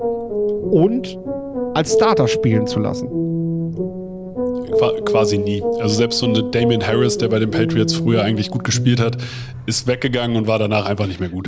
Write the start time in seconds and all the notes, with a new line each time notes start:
0.00 A#3
0.29 G#3
0.62 F#3
1.25 C#4
1.53 B3
1.88 A3
2.50 B3
3.10 E3
3.77 F#3
4.35 B3
4.70 A3
5.00 G#3
5.61 A#3
6.22 B3
6.59 A#3
6.86 G#3
7.16 F#3
7.50 E3
8.10 F#3
8.72 B2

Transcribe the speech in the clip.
und als Starter spielen zu lassen? Qua quasi nie. Also selbst so eine Damian Harris, der bei den Patriots früher eigentlich gut gespielt hat, ist weggegangen und war danach einfach nicht mehr gut.